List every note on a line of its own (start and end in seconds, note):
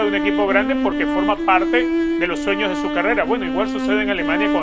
0.00 0.46 D4
0.46 0.90 C4
0.90 1.36 D4
1.37 2.29 E4
2.29 3.21 D4
3.22 4.15 C4
4.18 4.62 D4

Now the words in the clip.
de un equipo grande porque forma parte de los sueños de su carrera. Bueno, igual sucede en Alemania con